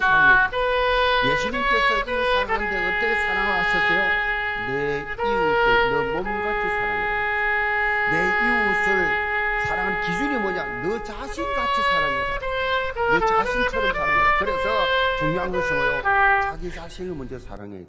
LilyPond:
\new Staff \with { instrumentName = "oboe" } { \time 4/4 \tempo 4 = 116 fis'4 b'2 cis''4 | b'8. a'16 gis'2.~ | gis'2 ais'2 | gis'1~ |
gis'1~ | gis'2 cis''2 | c''4 ais'8 a'8 b'8 c''8 d''4 | c''2 b'4 g'4 | }